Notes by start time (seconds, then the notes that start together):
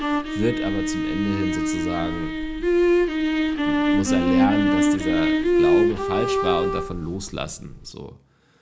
0.00 D4
0.24 D#4
2.62 F4
3.08 D#4
3.57 D4
4.05 C4
4.49 D4
5.00 D#4
5.43 F4
5.97 G4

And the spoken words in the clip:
wird aber zum Ende hin sozusagen muss er lernen, dass dieser Glaube falsch war und davon loslassen. So.